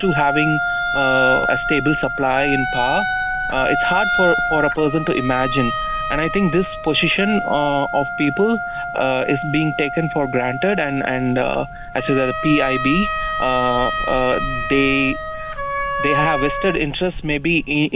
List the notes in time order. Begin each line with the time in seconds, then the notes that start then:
0.00 F5
2.35 F#5
3.55 F5
4.77 D#5
7.16 F5
11.97 D#5
15.56 C#5